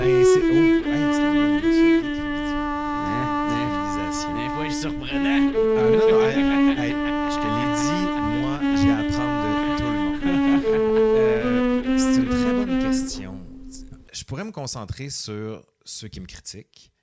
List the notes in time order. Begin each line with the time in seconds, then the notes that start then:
0.00 F#4
0.40 E4
0.84 D4
1.62 E4
2.01 D4
5.11 C#4
5.53 A3
6.33 C#4
6.75 D4
8.59 C#4
8.96 D4
10.21 C#4
10.63 A3
11.41 B3
11.85 C4
12.26 B3
12.67 C4